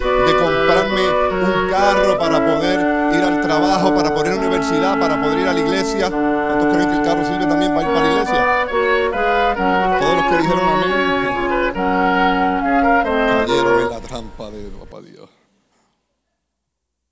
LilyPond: <<
  \new Staff \with { instrumentName = "flute" } { \time 4/4 \tempo 4 = 138 d''4 e''4 d''4 cis''4 | d''4 e''4 fis''2~ | fis''2 e''2~ | e''2 fis''2~ |
fis''1 | cis''4 f''4 fis''4 gis''4 | ais''4 gis''2 fis''4~ | fis''4 f''4 dis''4 cis''4 | }
  \new Staff \with { instrumentName = "oboe" } { \time 4/4 b'2. ais'4 | b'4 a'2.~ | a'1~ | a'1~ |
a'2 cis''4 d''4 | cis''4 b'4 ais'8. b'16 cis''8. b'16 | cis''2~ cis''8 b'8 ais'4~ | ais'4 gis'8 ais'8 c''4 ais'4 | }
  \new Staff \with { instrumentName = "clarinet" } { \time 4/4 fis'4 g'4 fis'2~ | fis'4 e'4 d'2~ | d'2 cis'2~ | cis'2 d'2~ |
d'2 cis'4 b4 | fis'4 gis'4 cis'8 fis'4 f'8 | fis'2 f'4 cis'4~ | cis'2 c'4 f'4 | }
  \new Staff \with { instrumentName = "bassoon" } { \time 4/4 b4 e4 b4 fis4 | b4 cis'4 d'2 | d2 a2~ | a2 d2~ |
d4 d'4 ais4 b4 | ais4 gis4 fis4 cis4 | fis4 cis'4 cis4 fis4~ | fis4 cis'4 a4 ais4 | }
>>